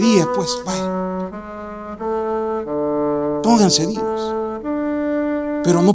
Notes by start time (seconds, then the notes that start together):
0.00 B3
0.66 F#3
1.30 G#3
1.98 A3
2.64 D3
3.93 A3
4.62 D4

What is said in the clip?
días, pues, vaya. Pónganse días pero no